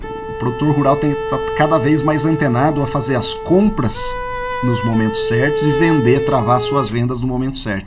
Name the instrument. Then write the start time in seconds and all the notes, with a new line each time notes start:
violin
0.01 A4
3.94 B4
4.92 A4
6.39 G#4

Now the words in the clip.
o produtor rural tem tá cada vez mais antenado a fazer as compras nos momentos certos e vender, travar suas vendas no momento certo.